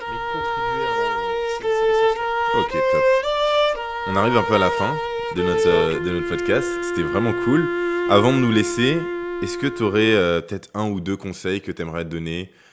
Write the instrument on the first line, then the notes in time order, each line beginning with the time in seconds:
violin
0.00 A#4
1.62 A4
2.15 A#4
2.70 C5
3.22 D5
3.75 A#4
5.36 A4
5.92 F4